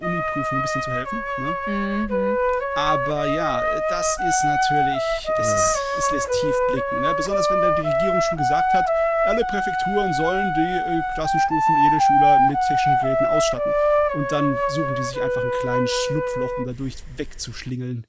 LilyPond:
\new Staff \with { instrumentName = "flute" } { \time 4/4 \tempo 4 = 115 dis''2 cis''2 | b'4 cis''4 dis''2 | fis''4. e''8 dis''4 cis''4 | b'4 cis''4 d''4 e''4 |
fis''4 e''4 fis''2~ | fis''4. g''8 a''4 g''4 | fis''4 e''4 d''4 cis''4~ | cis''4 b'2. | }